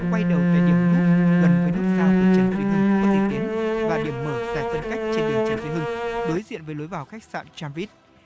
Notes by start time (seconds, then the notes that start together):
0.00 F3
1.74 F#3
2.53 G3
3.30 A3
4.06 A#3
4.83 A3
5.58 A#3